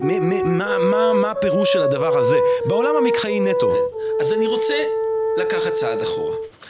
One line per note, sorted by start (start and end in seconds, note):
0.00 0.64 F#4
0.65 1.30 B4
1.32 1.96 C#5
1.96 2.58 B4
2.58 3.24 A#4
3.26 3.91 B4
3.91 6.51 A4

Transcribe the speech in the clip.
מ- מ- מה, מה, מה הפירוש של הדבר הזה? בעולם המקראי נטו. אז אני רוצה לקחת צעד אחורה,